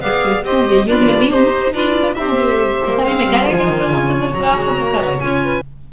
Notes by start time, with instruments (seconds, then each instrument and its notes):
0.00 double bass B3, clarinet G#4, saxophone D5, violin F5
0.43 double bass C4, clarinet G4, saxophone C5, violin D#5
0.87 double bass D4, clarinet F4, saxophone B4, violin D5
1.30 double bass D#4, clarinet G4, violin C5, saxophone C5
1.73 double bass D4, clarinet F4, saxophone B4, violin D5
2.14 double bass C4, clarinet G4, saxophone C5, violin E5
2.85 double bass A#3
3.03 double bass G#3, clarinet C4, violin F5
3.24 double bass G3
3.47 double bass F3, clarinet F4, violin G#5
3.68 double bass D#3
3.89 double bass C#3, saxophone C#5
4.32 double bass F#3, clarinet F#4, violin A#5
4.56 double bass G#3
4.78 double bass A#3
4.97 double bass B3
5.19 double bass C#4, clarinet F4, violin G#5
5.42 saxophone B4